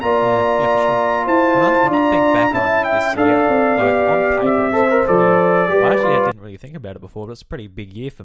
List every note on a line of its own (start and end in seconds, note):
0.00 1.26 A#3
0.00 2.50 F4
0.00 1.25 D5
0.00 1.26 A#5
1.25 1.88 E4
1.25 1.88 C5
1.25 1.90 A5
1.88 2.51 D4
1.88 2.51 D5
1.88 2.54 A#5
2.50 3.16 C#4
2.50 3.13 E4
2.50 3.17 E5
2.50 2.84 A5
2.84 3.15 G5
3.16 3.47 D4
3.16 3.79 A4
3.16 4.74 D5
3.16 4.43 F5
3.48 3.79 C4
3.79 4.41 B3
3.79 4.72 G4
4.41 5.04 C4
4.41 5.07 E5
4.72 4.88 A4
4.72 5.69 C5
4.90 5.06 A#4
5.06 5.68 F3
5.06 5.68 A4
5.06 6.32 D5
5.68 6.31 G3
5.68 6.00 G4
5.68 6.32 B4
6.02 6.32 F4